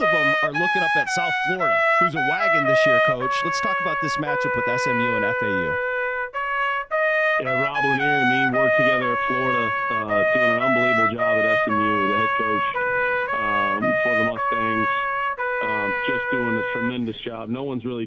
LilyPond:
\new Staff \with { instrumentName = "trumpet" } { \time 4/4 \tempo 4 = 113 dis''4 gis''4 fis''4 e''4 | fis''8 e''8 dis''4 cis''2 | b'1 | cis''4 dis''4 e''8 gis''8 fis''4 |
dis''4 cis''2 dis''4 | e''4 dis''4 cis''2 | b'4 cis''4 dis''4 cis''4~ | cis''4 b'2. | }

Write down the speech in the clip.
of them are looking up at South Florida, who's a wagon this year, coach. Let's talk about this matchup with SMU and FAU. Yeah, Rob Lanier and me worked together at Florida, uh, doing an unbelievable job at SMU, the head coach um, for the Mustangs. Um, just doing a tremendous job. No one's really